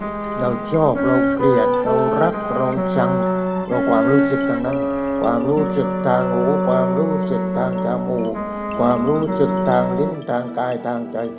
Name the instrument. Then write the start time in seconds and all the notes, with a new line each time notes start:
bassoon
0.00 G#3
0.94 C#4
1.38 B3
1.84 A3
2.31 G#3
2.74 F#3
3.70 C#4
4.62 C#3
5.55 F#3
8.33 G#3
9.26 F#3